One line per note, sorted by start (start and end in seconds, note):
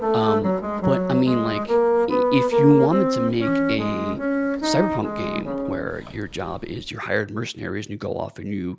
0.00 0.42 A3
0.43 0.61 F#3
0.61 0.81 G#3
0.81 1.23 F#3
1.25 1.67 G#3
1.67 2.08 A#3
2.08 2.50 B3
2.50 2.89 A#3
2.89 3.31 C4
3.39 3.77 C#4
3.77 4.16 G#3
4.16 4.58 C#4
4.61 5.02 D#4
5.02 5.43 G#3
5.43 5.85 C#3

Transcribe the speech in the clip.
Um, but I mean, like, if you wanted to make a cyberpunk game where your job is you're hired mercenaries and you go off and you